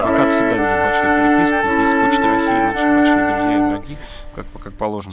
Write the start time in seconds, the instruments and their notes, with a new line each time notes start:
0.00 bassoon C#4, clarinet E4, oboe A4, flute E5
0.55 bassoon D4, clarinet D4, flute F#5
1.50 flute G5
1.61 bassoon C#4, clarinet E4, flute A5
2.05 clarinet D4
2.19 clarinet E4
2.45 flute G5
2.72 clarinet D4, bassoon D4, flute F#5